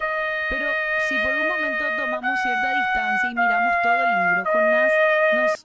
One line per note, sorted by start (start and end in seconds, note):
0.00 2.20 D#5
2.22 3.33 F#5
3.35 4.44 F5
4.44 5.55 D#5